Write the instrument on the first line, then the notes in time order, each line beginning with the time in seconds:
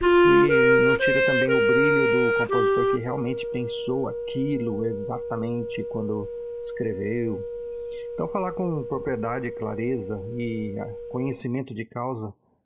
clarinet
0.01 F4
0.48 A#4
0.99 C5
1.48 A#4
2.49 G4
2.98 A#4